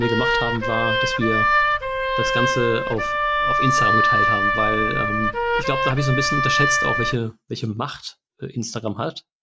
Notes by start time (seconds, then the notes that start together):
0.00 A#4
0.61 C5
1.20 D5
1.80 C5
2.97 D5
5.33 A#4
5.63 C5
5.95 D5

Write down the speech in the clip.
wir gemacht haben, war, dass wir das Ganze auf, auf Instagram geteilt haben, weil ähm, ich glaube, da habe ich so ein bisschen unterschätzt auch, welche, welche Macht äh, Instagram hat.